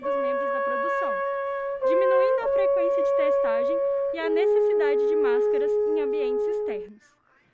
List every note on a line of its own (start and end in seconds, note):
0.02 1.80 C#5
1.80 2.40 C5
2.42 4.20 C#5
4.20 6.89 G#4